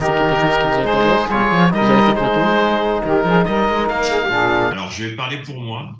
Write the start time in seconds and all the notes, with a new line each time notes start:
0.00 D#3 D#4 G4 A#4
0.82 G#3 G#4 C5
1.29 G3 F4 C#5
1.51 F3
1.70 G3 D#4 A#4 D#5
2.15 G#3 G#4 C5
3.04 D#3 G4 A#4
3.24 F3 G#4
3.44 G3 A#4 D#5
3.68 G#3
3.88 A#3 F5
4.10 G#4
4.22 G4
4.28 A#2 D4 G#4